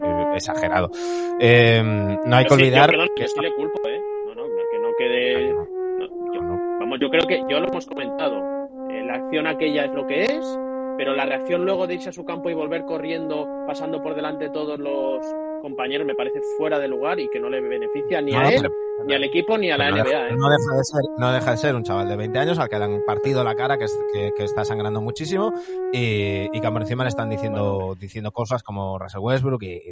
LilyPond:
\new Staff \with { instrumentName = "horn" } { \time 4/4 \tempo 4 = 69 d'8 dis'8 f'4 dis'4 gis'4~ | gis'4 ais'4 gis'8 fis'8 f'4 | c'4 cis'4 c'2~ | c'2 cis'2~ |
cis'4 dis'4 gis'2~ | gis'2. ais'4 | dis'4 f'8 fis'8 gis'2~ | gis'4 f'8 fis'8 dis'4 cis'4 | }